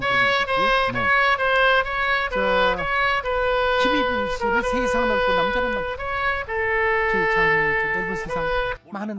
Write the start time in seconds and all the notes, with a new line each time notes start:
0.00 C#5
0.46 C5
0.94 C#5
1.38 C5
1.84 C#5
2.30 B4
2.77 C#5
3.23 B4
4.40 A#4
4.62 B4
5.98 C#5
6.47 A4
8.28 B4